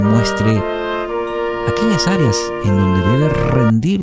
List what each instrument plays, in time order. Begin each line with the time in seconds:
0.00 bassoon G3, clarinet G4, oboe A#4, flute D#5
0.53 bassoon A3, clarinet F4, oboe C5
1.07 bassoon A#3, oboe A#4, flute D5
2.64 bassoon A3, oboe C5, flute C5
3.19 bassoon A#3, flute D5
3.46 oboe A#4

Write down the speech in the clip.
muestre aquellas áreas en donde debe rendir